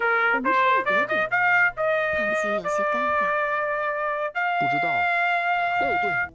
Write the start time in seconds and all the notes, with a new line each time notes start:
0.00 A#4
0.44 C5
0.85 D5
1.08 D#5
1.30 F5
1.76 D#5
2.63 D5
4.34 F5